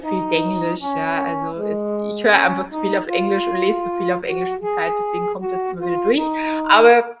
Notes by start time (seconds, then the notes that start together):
0.00 D#4
0.77 C#4
1.53 G#3
2.28 C#4
2.69 D#4
3.05 F4
4.24 F#4
4.59 G#4
5.37 F#4
5.75 F4
6.14 D#4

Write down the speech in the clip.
viel Denglisch, ja, also ist, ich höre einfach so viel auf Englisch und lese so viel auf Englisch zur Zeit, deswegen kommt das immer wieder durch. Aber